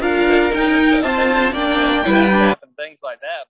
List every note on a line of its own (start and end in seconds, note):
0.00 0.51 D4
0.00 0.51 F4
0.00 1.02 A#4
0.00 0.52 F5
0.53 1.02 D#4
0.53 1.02 G5
1.02 1.53 C4
1.02 1.52 F4
1.02 1.53 C5
1.02 1.53 A5
1.52 2.02 A#3
1.52 2.04 D4
1.52 2.03 D5
1.52 2.54 G5
2.04 2.54 G3
2.04 2.29 E4
2.04 2.54 B4
2.31 2.54 D4